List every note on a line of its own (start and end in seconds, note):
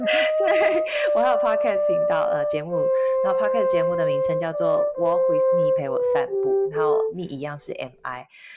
0.00 0.90 D#5
0.91 2.69 D5
2.69 4.48 C5
4.51 4.94 D5
4.94 5.83 C5
5.85 6.28 B4
6.28 6.71 G4
6.71 7.16 A4